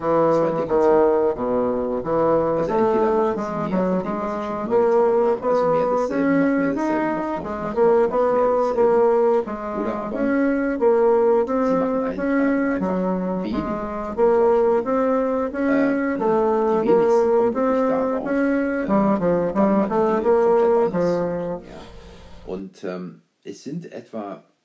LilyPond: \new Staff \with { instrumentName = "bassoon" } { \time 4/4 \tempo 4 = 89 e4 dis4 b,4 e4 | a4 gis8 fis8 gis4 ais4 | b4 cis'4 dis'4 gis8 ais8 | b4 ais4 gis4 cis'4 |
ais4 c'4 cis'4 fis4 | gis4 ais4 c'4 cis'4 | a4 ais4 c'4 cis'4 | g8 f8 g8 a8 ais4 f4 | }